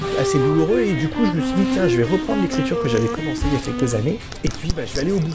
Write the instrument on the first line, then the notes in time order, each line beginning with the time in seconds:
viola
0.00 G4
0.69 F4
0.87 D#4
1.14 D4
1.35 C4
1.79 F4
2.04 D#4
2.26 C#4
2.49 C4
2.71 A#3
3.16 D#4
3.40 C#4
3.63 B3